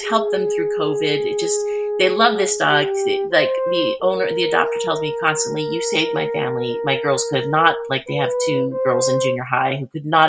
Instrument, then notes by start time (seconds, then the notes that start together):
horn
0.00 G#4
2.67 G4
3.30 C5
4.00 A#4
8.06 B4
8.71 C5